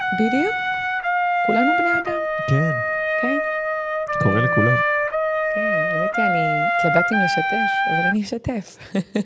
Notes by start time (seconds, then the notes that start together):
0.00 F#5
1.03 F5
2.05 D#5
4.07 D5
5.11 D#5
6.13 F5
7.11 G5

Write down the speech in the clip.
בדיוק. כולנו בני אדם, כן, כן? קורה אה, לכולם. כן, האמת היא, אני התלבטתי אם לשתף, אבל אני אשתף.